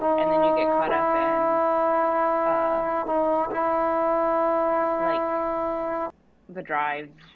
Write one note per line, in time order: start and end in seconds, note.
0.00 0.87 D#4
0.89 3.06 E4
3.06 3.49 D#4
3.51 6.10 E4